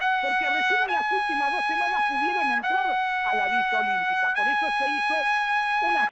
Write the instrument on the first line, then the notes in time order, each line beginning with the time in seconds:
trumpet
0.00 F#5
0.88 G#5
2.62 F#5
4.35 G#5